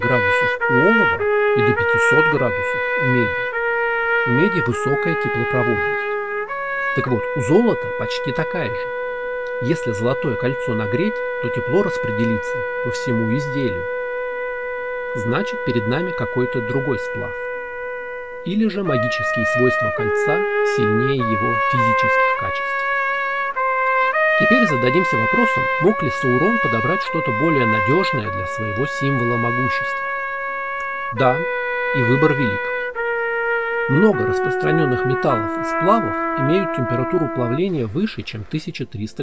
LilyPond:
\new Staff \with { instrumentName = "trumpet" } { \time 4/4 \tempo 4 = 51 b'8 ais'8 gis'8 ais'8 b'4 ais'4 | gis'4. cis''8 b'2~ | b'1~ | b'1 |
dis''4 gis'4 cis''8 c''8 cis''4 | c''8 dis''8 c''4 cis''4 c''4 | cis''2~ cis''8 b'4. | ais'4 fis'4 e'2 | }